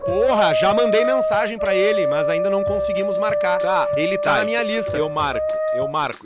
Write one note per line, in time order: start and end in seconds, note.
0.00 0.28 C#5
0.28 1.53 D#5
1.57 5.30 D5
5.30 5.93 D#5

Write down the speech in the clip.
Porra, já mandei mensagem pra ele, mas ainda não conseguimos marcar. Tá. Ele tá, na minha lista. Eu marco, eu marco.